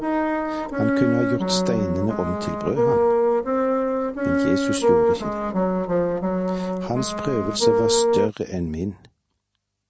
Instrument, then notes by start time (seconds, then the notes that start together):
bassoon
0.00 D#4
0.71 C#4
1.39 F#3
2.07 G#3
2.75 A#3
3.44 C4
4.15 C#4
4.81 A#3
5.19 G#3
5.53 F#3
5.87 F3
6.20 F#3
6.94 G#3
7.59 A#3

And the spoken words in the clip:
Han kunne ha gjort steinene om til brød, han, men Jesus gjorde ikke det. Hans prøvelse var større enn min.